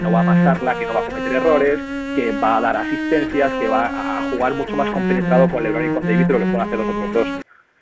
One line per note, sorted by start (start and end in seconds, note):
0.00 0.55 F3
0.56 1.10 A#3
1.10 1.65 C4
1.67 2.74 C#4
2.74 3.29 D#4
3.32 3.85 C4
3.85 4.40 C#4
4.41 4.67 A#3
4.67 4.95 G#3
4.95 5.21 F#3
5.21 5.48 F3
5.51 6.02 D#3
6.02 6.29 F3
6.32 6.59 F#3
6.61 7.14 G#3
7.14 7.41 C#4